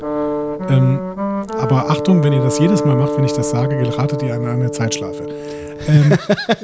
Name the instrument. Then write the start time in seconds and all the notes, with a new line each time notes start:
bassoon
0.00 D3
0.58 F#3
1.15 G3
1.47 A3
1.75 D3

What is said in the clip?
Ähm, aber Achtung, wenn ihr das jedes Mal macht, wenn ich das sage, geratet ihr in eine Zeitschleife. Ähm,